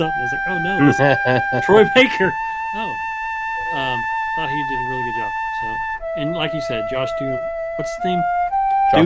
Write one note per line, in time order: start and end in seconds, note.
0.00 1.98 G5
1.98 5.98 A5
6.00 7.99 E5
7.99 8.49 F5
8.50 9.00 G5